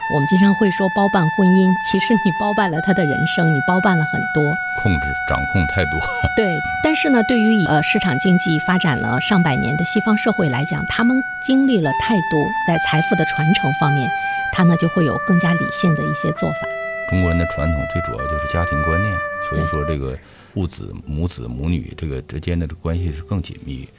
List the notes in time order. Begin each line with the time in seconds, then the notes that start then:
0.00 A5
2.74 F#5
11.83 A5
12.73 G5
14.54 D5
16.36 E5
18.17 D5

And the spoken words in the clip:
我们经常会说包办婚姻，其实你包办了他的人生，你包办了很多。控制 掌控太多， 对，但是呢，对于呃市场经济发展了上百年的西方社会来讲，他们经历了太多，在财富的传承方面，他呢就会有更加理性的一些做法。中国人的传统最主要就是家庭观念，所以说这个父子、母子、母女这个之间的这关系是更紧密。